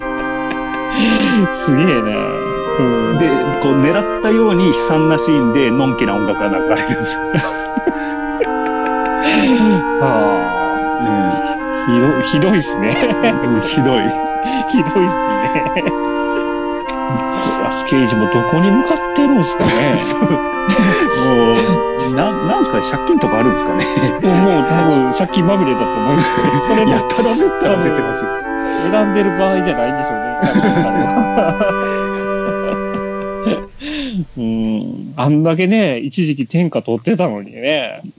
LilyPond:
<<
  \new Staff \with { instrumentName = "flute" } { \time 4/4 \tempo 4 = 57 c''4. d''8 dis''4 f''8 dis''8 | d''2 g''2 | fis''4 gis''4 g''4 gis''4~ | gis''4 g''4 a''4 ais''4~ |
ais''4 a''2. | ais''4 a''2 g''4 | a''2 g''2 | fis''4 g''4 d''2 | }
  \new Staff \with { instrumentName = "oboe" } { \time 4/4 g'2 c''2 | ais'1 | a'4 ais'2 c''4 | ais'2 c''4 ais'4 |
c''2. d''4~ | d''4 dis''4 d''8 c''8 ais'4 | dis''2 b'4 a'4~ | a'4 b'2. | }
  \new Staff \with { instrumentName = "clarinet" } { \time 4/4 dis'4. f'8 g'4 f'4~ | f'2 dis'4. d'8 | dis'4 d'4 dis'2 | f'4 dis'2 f'4 |
c'4 f'2. | g'2 fis'4 g'4 | fis'2 g'4 e'4 | d'2 g'2 | }
  \new Staff \with { instrumentName = "bassoon" } { \time 4/4 c4 c'4. ais8 a4 | ais4 ais,4 dis4 dis'4 | c'4 ais4 dis'8 d'8 c'4 | d'4 dis'4 c'4 d'4 |
e'4 f'4. e'8 d'8 c'8 | ais4 c'4 d'4 dis'8 d'16 dis'16 | c'4 b4 e'4 cis'4 | d'4 g2. | }
>>